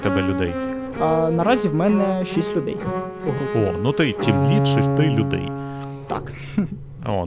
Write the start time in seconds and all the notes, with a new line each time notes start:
0.00 C#4
0.46 C4
0.95 A#3
1.43 G#3
1.89 F#3
2.34 G#3
2.83 F#3
3.26 G#3
4.22 C#3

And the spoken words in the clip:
тебе людей? А, Наразі в мене 6 людей у групі. О, ну ти тімлід шести людей. Так. О,